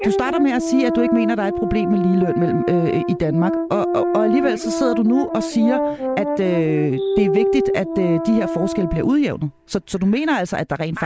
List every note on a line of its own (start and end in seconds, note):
0.00 0.23 G4
0.24 0.47 F4
0.48 1.38 E4
1.38 3.21 F4
3.22 3.68 E4
3.68 4.58 F4
4.58 5.04 E4
5.05 5.28 F4
5.28 5.50 E4
5.51 5.97 D4
5.97 6.17 C4
6.17 6.40 D4
6.41 6.64 E4
6.66 6.89 F#4
6.89 7.80 G4
7.80 9.17 E4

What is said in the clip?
du starter med at sige, at du ikke mener, der er et problem med ligeløn mellem, øh, i Danmark, og, og, og alligevel mm. så sidder du nu og siger, at øh, det er vigtigt, at øh, de her forskelle bliver udjævnet. Så, så du mener altså, at der rent Nej.